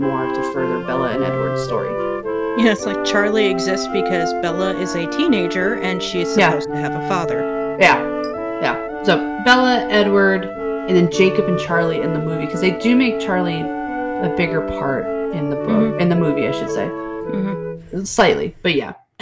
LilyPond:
<<
  \new Staff \with { instrumentName = "flute" } { \time 4/4 \tempo 4 = 108 c''4. d''8 e''4 d''4 | c''4 d''4 e''4 f''4 | d''8 cis''8 d''8 e''2~ e''8 | fis''4 e''4 d''4 e''4 |
fis''2 e''2 | d''4 e''2. | fis''2 e''4. d''8~ | d''4 e''4 cis''4 b'4 | }
  \new Staff \with { instrumentName = "horn" } { \time 4/4 g'4 a'8 b'8 c''4 b'4 | a'4 g'2 f'4~ | f'8 e'8 f'4 ais'4 a'4~ | a'1~ |
a'4 b'2 a'4~ | a'4 cis''8 b'8 a'2~ | a'4 b'2 a'4~ | a'4 b'4 a'4. gis'8 | }
  \new Staff \with { instrumentName = "clarinet" } { \time 4/4 e'4 f'4 g'4. f'8 | e'4 d'4 c'2 | d'2. cis'4 | d'4 cis'4 d'4 e'4 |
d'2. cis'4 | fis'4 e'8 d'8 cis'8 d'8 e'8 cis'8 | d'2. cis'4 | fis'4 e'2. | }
  \new Staff \with { instrumentName = "tuba" } { \time 4/4 c'4 f4 c4 g4 | a4 b4 c'4 a4 | ais4. a8 g4 a4 | d4 a4 b4 cis'4 |
d'4 b4 g4 a4 | d4 a4. b8 cis'8 a8 | d'8 cis'8 b8 a8 g4 a4 | d4 gis4 a4 e4 | }
>>